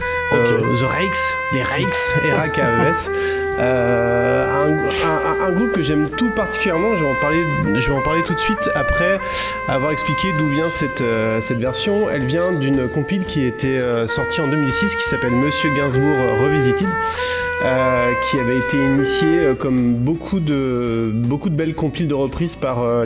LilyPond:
\new Staff \with { instrumentName = "trumpet" } { \time 4/4 \tempo 4 = 98 b'4 c''2 b'4 | a'4 g'2.~ | g'2 a'4 c''4~ | c''8 ais'8 c''8 a'8 d''4 c''4~ |
c''2. a'4~ | a'2. ais'4~ | ais'4 c''4 g'4. a'8 | b'4 c''4 b'4 g'4 | }